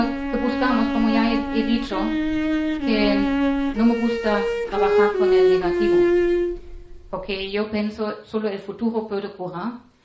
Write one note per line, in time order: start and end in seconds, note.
0.00 1.87 C#4
1.90 2.80 D#4
2.80 3.73 C#4
3.75 4.69 A#4
4.72 5.14 G#4
5.14 5.61 F#4
5.62 6.56 F4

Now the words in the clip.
que buscamos, como ya he dicho, que no me gusta trabajar con el negativo, porque yo pienso solo el futuro puede curar